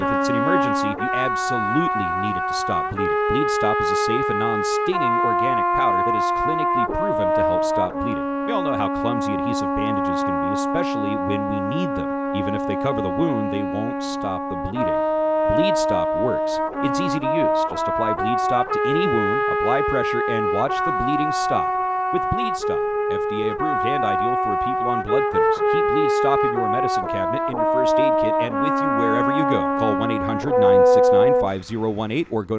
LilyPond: \new Staff \with { instrumentName = "trombone" } { \time 4/4 \tempo 4 = 61 cis'4 fis'2 gis'4~ | gis'4 f'2 dis'4 | cis'1~ | cis'2. dis'4~ |
dis'4 cis'8 dis'8 e'8 fis'8 gis'4~ | gis'4 fis'2 gis'4 | fis'4. gis'16 a'16 gis'4 fis'8 e'8 | dis'4 cis'2 b4 | }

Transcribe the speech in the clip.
if it's an emergency, you absolutely need it to stop bleeding. Bleed Stop is a safe and non-stinging organic powder that is clinically proven to help stop bleeding. We all know how clumsy adhesive bandages can be, especially when we need them. Even if they cover the wound, they won't stop the bleeding. Bleed Stop works. It's easy to use. Just apply Bleed Stop to any wound, apply pressure, and watch the bleeding stop. With Bleed Stop, FDA approved and ideal for people on blood thinners. Keep Bleed Stop in your medicine cabinet, in your first aid kit, and with you wherever you go. Call 1-800-969-5018 or go